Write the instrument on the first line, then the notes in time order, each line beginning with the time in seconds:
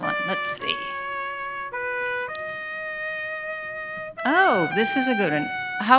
trumpet
0.02 D5
0.59 C#5
1.71 B4
2.28 D#5
4.16 E5
4.43 F#5
4.71 G5
5.26 F#5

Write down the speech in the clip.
one. Let's see. Oh, this is a good one. How